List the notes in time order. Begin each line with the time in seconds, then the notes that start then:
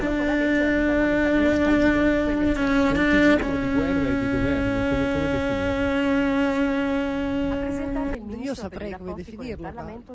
0.00 D4
2.56 C#4
2.95 D4
3.41 C#4